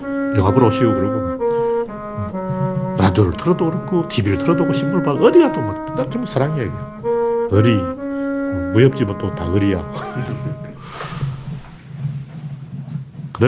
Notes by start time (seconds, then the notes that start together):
0.00 C#4
0.45 C4
1.38 A#3
1.87 G#3
2.31 F#3
3.30 G#3
4.22 C#4
5.12 D#4
6.09 G#3
7.02 A#3
7.51 C4
7.95 C#4
8.88 G#3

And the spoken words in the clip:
영화 보러 오시고 그러고 막 어. 라디오를 틀어도 그렇고 TV를 틀어도 그렇고 신문을 봐도 어디 가도 뭐 맨날 전부 사랑 이야기야. 어리. 어, 무협지면 또다 어리야. 그